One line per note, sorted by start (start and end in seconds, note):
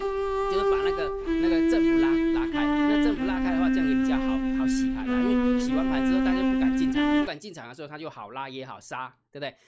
0.00 1.25 G4
1.26 2.52 E4
2.52 3.15 D4
3.17 5.06 C4
5.06 5.68 B3
5.68 6.94 C4
6.94 7.26 D4